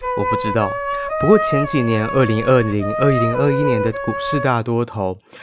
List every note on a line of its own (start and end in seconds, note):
0.01 0.57 B4
0.57 1.09 C#5
1.09 1.63 D#5
1.63 2.74 C#5
2.79 3.33 D#5
3.33 3.89 B4
3.91 4.45 C#5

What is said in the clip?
我不知道。不过前几年二零二零、二零二一年的股市大多头，